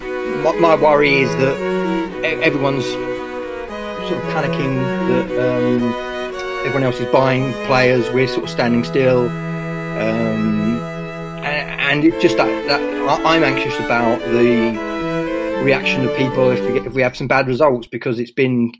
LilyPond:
<<
  \new Staff \with { instrumentName = "violin" } { \time 4/4 \tempo 4 = 114 b'2 cis''2 | b'2. dis''4 | cis''2 b'4 dis''4 | fis''4 dis''2. |
e''1~ | e''2. c''4 | b'4 e''4 fis''8 e''8 d''4 | e''4 c''4 d''4 b'4 | }
  \new Staff \with { instrumentName = "violin" } { \time 4/4 fis'4 gis'8 b'4. ais'4 | fis'2. b'4~ | b'4 ais'4 fis'4 b'4 | cis''4 b'2.~ |
b'1~ | b'2. a'4~ | a'8 gis'8 a'2 gis'8 a'8 | b'4. a'16 g'16 a'4. g'8 | }
  \new Staff \with { instrumentName = "viola" } { \time 4/4 dis'2 gis'4 fis'8 e'8 | dis'2. gis'4~ | gis'4 fis'8 e'8 dis'4 fis'4~ | fis'2 gis'4 a'8 fis'8 |
gis'1~ | gis'2. e'4 | d'4 e'4 d'8 e'8 f'4 | e'2 d'2 | }
  \new Staff \with { instrumentName = "cello" } { \time 4/4 b8 ais8 gis4 e4 fis4 | b,2 b8 ais8 gis8 fis8 | e4 fis4 b,4 b4 | ais4 b4 gis4 b4 |
e1~ | e2. a4 | b4 cis'4 d'8 c'8 b8 a8 | gis8 e8 a8 g8 fis8 d8 g4 | }
>>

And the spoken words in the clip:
my, my worry is that everyone's sort of panicking that um, everyone else is buying players. We're sort of standing still, um, and, and, it's just that that I'm anxious about the reaction of people if we get, if we have some bad results because it's been